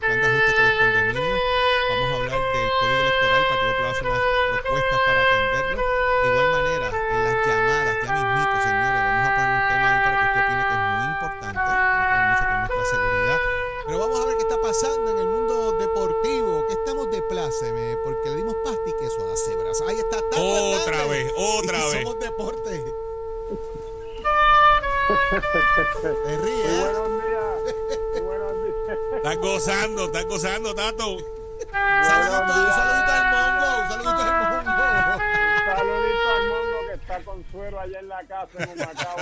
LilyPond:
\new Staff \with { instrumentName = "oboe" } { \time 4/4 \tempo 4 = 52 a'4 b'4 c''4. b'8 | c''4 b'4 a'4 g'4~ | g'2 fis'4 b'4 | a'1~ |
a'1~ | a'4 d''8 cis''8 d''8 a'4.~ | a'2.~ a'8 g'8 | fis'4. e'8 fis'8 gis'8 ais'4 | }